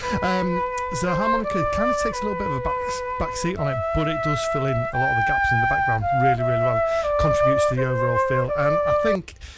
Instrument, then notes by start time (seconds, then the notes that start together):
flute
0.01 B4
1.07 C5
1.43 D5
2.12 B4
3.56 E5
4.93 G5
6.01 F5
6.37 E5
7.02 D5
7.76 C5
8.47 D5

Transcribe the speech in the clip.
Um, so harmonica kind of takes a little bit of a back back seat on it, but it does fill in a lot of the gaps in the background really, really well. Contributes to the overall feel, and I think